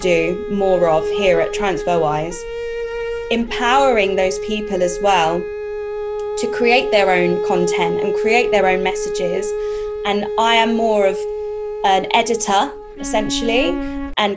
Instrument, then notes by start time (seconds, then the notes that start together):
viola
0.00 G#4
2.29 A#4
3.47 G#4
12.97 C#4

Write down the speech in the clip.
do more of here at TransferWise, empowering those people as well to create their own content and create their own messages and I am more of an editor essentially and